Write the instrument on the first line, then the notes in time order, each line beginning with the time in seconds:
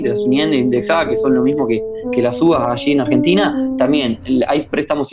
tuba
0.00 G#3
1.05 A3
2.03 B3
2.53 C#4
3.04 D4
3.52 C4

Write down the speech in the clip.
de las unidades indexadas, que son lo mismo que, las UBAs allí en Argentina. También hay préstamos